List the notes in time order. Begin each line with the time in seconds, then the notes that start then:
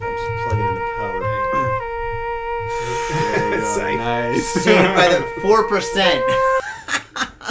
0.00 A#4
1.20 C5
1.79 A#4
6.02 C5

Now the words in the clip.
I'm just plugging in the power. There you go. there you go. Safe. Nice. saved by the four percent.